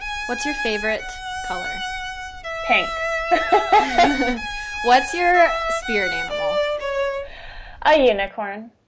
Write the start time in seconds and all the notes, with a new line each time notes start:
0.00 G#5
0.98 F#5
2.43 E5
3.87 F#5
4.36 G#5
5.33 E5
5.82 F#5
6.29 D5
6.80 C#5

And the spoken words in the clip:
What's your favorite color? Pink. What's your spirit animal? A unicorn.